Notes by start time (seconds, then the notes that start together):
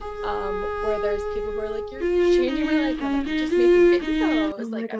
0.00 G#4
2.00 F4
2.47 D#4
3.00 C#4
3.26 D#4
3.50 F4
4.01 D#4